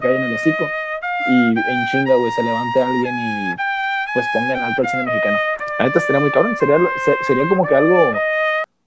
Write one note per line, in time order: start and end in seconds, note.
0.00 1.01 D#5
1.01 1.52 F5
1.55 2.05 G5
2.05 3.04 A#5
3.04 3.55 G#5
3.57 4.07 G5
4.07 4.54 G#5
4.54 4.80 G5
4.83 5.05 F5
5.05 5.56 D#5
5.59 6.60 D5
6.60 7.61 C5
7.63 8.13 D5
8.13 8.64 D#5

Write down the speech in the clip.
caiga en el hocico y en chinga, güey, se levante alguien y pues ponga en alto el cine mexicano. La neta estaría muy cabrón, sería, se- sería como que algo,